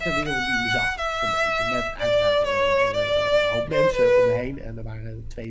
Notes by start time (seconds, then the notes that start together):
0.00 E5
0.25 F#5
0.97 E5
1.99 D5
2.44 C#5
2.93 D5
3.71 C5
3.93 B4